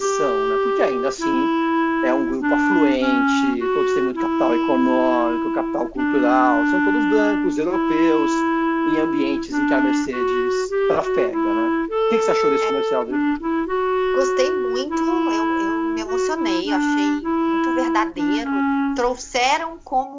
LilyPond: \new Staff \with { instrumentName = "clarinet" } { \time 4/4 \tempo 4 = 101 g'2 e'2 | d'4 cis'4 fis'4 e'4~ | e'2 d'2~ | d'4 e'2. |
d'4 fis'4 g'8 fis'8 e'4 | a'2 d'8 e'8 fis'4~ | fis'4 e'2 fis'8 e'8 | d'4 e'4. d'8 cis'4 | }